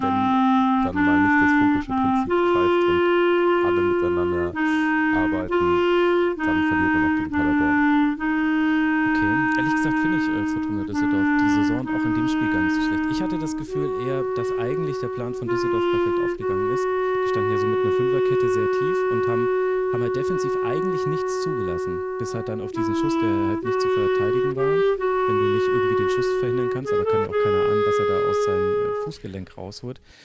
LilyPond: \new Staff \with { instrumentName = "clarinet" } { \time 4/4 \tempo 4 = 66 c'4 d'4 c'8 f'4.~ | f'4 dis'4 f'4 dis'4 | d'4 dis'2. | d'4 dis'2 fis'4~ |
fis'4 f'4 fis'2~ | fis'1~ | fis'4 e'4 fis'4 g'8 fis'8~ | fis'4. gis'16 a'16 gis'2 | }